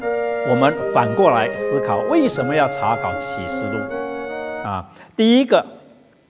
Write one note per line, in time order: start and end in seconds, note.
0.00 0.78 A#3
0.00 1.56 A#4
0.00 0.76 D5
0.00 0.78 F5
0.76 1.56 G3
0.76 1.15 D#5
0.76 2.34 D#5
1.16 1.54 C#5
1.54 2.32 G#3
1.54 3.89 G#4
1.54 2.32 C5
2.32 3.10 C#3
2.32 4.67 C#5
2.32 3.89 F5
3.12 3.49 C#4
3.49 3.88 C4
3.88 4.66 A#3
3.88 4.27 C#4
3.88 4.67 F#5
4.27 4.66 D#4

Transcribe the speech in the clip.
我们反过来思考，为什么要查考启示录？啊，第一个，